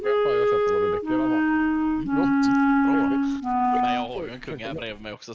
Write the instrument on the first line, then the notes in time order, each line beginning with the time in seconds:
clarinet
0.00 G#4
1.02 D#4
2.03 C#4
3.40 B3